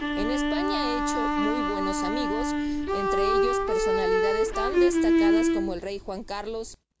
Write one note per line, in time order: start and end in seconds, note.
0.00 2.87 D4
2.87 3.67 G4
3.67 4.50 A4
4.54 4.73 G4
4.73 4.92 F4
4.92 5.74 E4